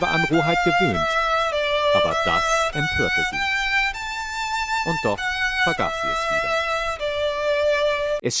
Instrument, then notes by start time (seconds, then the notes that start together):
violin
0.00 G5
0.33 F5
0.93 E5
1.52 D5
2.11 E5
2.72 F#5
3.32 G5
3.93 A5
5.17 F#5
5.77 E5
6.99 D5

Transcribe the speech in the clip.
war an Rohheit gewöhnt, aber das empörte sie. Und doch vergaß sie es wieder. Es